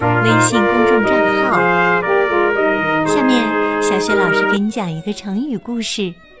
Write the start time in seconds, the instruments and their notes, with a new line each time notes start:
0.00 tuba A#2, saxophone D4, trumpet F4 A#4
0.27 saxophone D#4, trumpet C5
0.49 tuba A#3, saxophone F4, trumpet A#4 D5
0.75 tuba A3
1.01 tuba G3, saxophone D#4, trumpet D#5
1.50 tuba F3, saxophone G#4, trumpet C5 F5
2.01 tuba A#3, saxophone G4, trumpet A#4 D5
2.27 tuba G#3, saxophone F4
2.54 tuba G3, saxophone D#4, trumpet D#5
2.78 tuba D#3
3.05 tuba G#3, trumpet G#4 C5
4.07 tuba G3, trumpet A#4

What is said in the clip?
微信公众账号。下面，小雪老师给你讲一个成语故事，